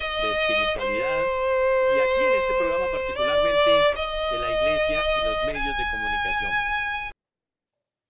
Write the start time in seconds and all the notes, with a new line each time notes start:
0.00 D#5
0.78 C5
3.15 D5
3.95 D#5
5.54 G#5